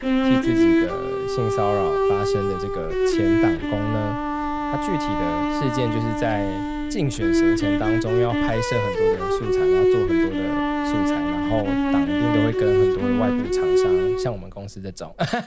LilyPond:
\new Staff \with { instrumentName = "viola" } { \time 4/4 \tempo 4 = 134 c'4 e'4 g'2~ | g'2~ g'8 fis'8 e'4 | d'1~ | d'1 |
e'4 d'8 e'8 fis'8 d'8 b'4 | a'8 g'8 fis'4. e'8 d'4~ | d'2 cis'4 d'4 | fis'4 b4 fis'2 | }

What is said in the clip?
替自己的性骚扰发生的这个前党工呢，他具体的事件就是在。竞选行程当中要拍摄很多的素材嘛，要做很多的素材，然后党一定都会跟很多的外部厂商，像我们公司这种